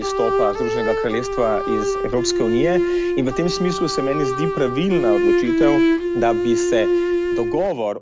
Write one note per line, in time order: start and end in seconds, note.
0.01 0.54 G4
0.54 1.09 A4
1.09 2.15 G4
2.15 3.25 F4
3.29 4.90 G4
4.90 5.44 F4
5.46 5.99 E4
5.99 7.62 F4